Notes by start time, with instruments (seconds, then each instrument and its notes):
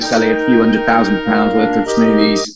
0.00 bassoon D#3, clarinet D#4, oboe A#4, flute G5
1.23 bassoon A#2, flute F5
1.55 clarinet D4
1.84 bassoon D#3, clarinet G4, flute D#5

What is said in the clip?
selling a few hundred thousand pounds worth of smoothies